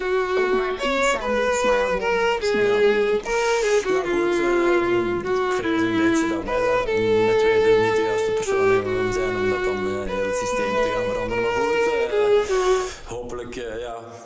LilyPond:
\new Staff \with { instrumentName = "violin" } { \time 4/4 \tempo 4 = 149 fis'2 cis''4 b'4~ | b'4 ais'4 gis'2 | ais'4 gis'8 fis'8 f'2~ | f'4 fis'4 e'2 |
b'4 a'2.~ | a'4 g'4 fis'2~ | fis'4 b'2. | ais'2 gis'4 fis'4 | }